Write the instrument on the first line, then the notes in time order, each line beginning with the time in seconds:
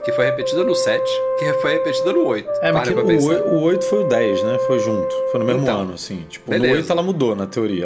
horn
0.00 D5
0.40 C5
2.45 D5
2.86 A4
3.27 D5
3.71 C5